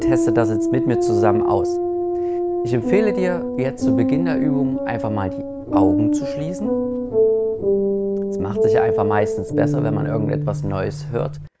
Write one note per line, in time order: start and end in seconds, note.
0.00 0.91 E4
0.91 2.82 F4
2.83 3.78 B3
3.80 4.71 C4
4.71 5.67 C#4
5.70 6.17 D4
6.17 6.63 C#4
6.63 7.11 B3
7.11 7.58 A3
7.61 8.53 G3
8.53 9.48 A3
9.50 10.45 D3